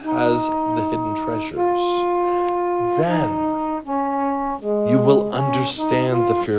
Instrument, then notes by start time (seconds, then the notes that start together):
saxophone
0.00 D#4
1.52 F4
3.05 D#4
3.83 C#4
4.58 G#3
5.33 C#4
5.75 D#4
6.08 F4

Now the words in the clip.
as the hidden treasures. Then you will understand the fear